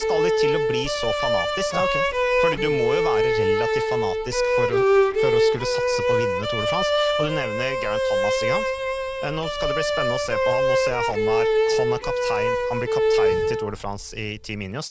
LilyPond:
\new Staff \with { instrumentName = "violin" } { \time 4/4 \tempo 4 = 140 a'2 d''2 | cis''4 b'4 a'2~ | a'2 b'4 g'4 | a'4 b'2 d''4~ |
d''4 c''2.~ | c''2 d''2 | c''4. ais'8 a'2 | b'2 a'2 | }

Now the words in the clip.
skal de til å bli så fanatisk, da. Ja, okay. Fordi du må jo være relativt fanatisk for å, for å skulle satse på å vinne Tour de France. Og du nevner Geraint Thomas, ikke sant? Eh, Nå skal det bli spennende å se på han. Nå ser jeg han er, han er kaptein. Han blir kaptein til Tour de France i Team Ineos.